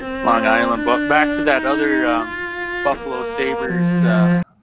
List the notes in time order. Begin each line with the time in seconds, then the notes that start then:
0.00 C4
0.75 D4
1.47 D#4
2.19 F4
2.95 A#3
3.69 F3